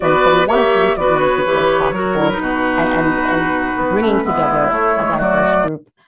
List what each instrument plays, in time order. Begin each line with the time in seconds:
0.00 bassoon B3, clarinet F#4, oboe B4, flute D5
0.47 bassoon A#3, clarinet G4, oboe C#5, flute E5
0.96 bassoon B3, clarinet F#4, oboe B4, flute D5
1.19 flute C#5
1.45 bassoon E3, clarinet G4
1.91 bassoon F#3, clarinet F#4, oboe A#4
2.18 clarinet E4
2.28 clarinet D#4, flute B4
2.40 bassoon B2, oboe F#4
3.75 bassoon B3
4.00 bassoon A3, clarinet C#4
4.23 bassoon G#3, clarinet B3, oboe E4
4.71 bassoon A3, clarinet A3, flute C#5
4.96 bassoon G#3
5.17 bassoon F#3, oboe F#4, flute D5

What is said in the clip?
And so we wanted to reach as many people as possible and, and, and bringing together a diverse group